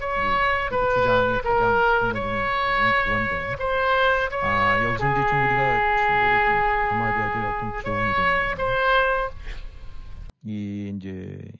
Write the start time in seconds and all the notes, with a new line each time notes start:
0.00 C#5
0.71 B4
1.44 A#4
2.14 C#5
3.58 C5
4.30 C#5
4.99 G#4
7.84 C#5
8.57 C5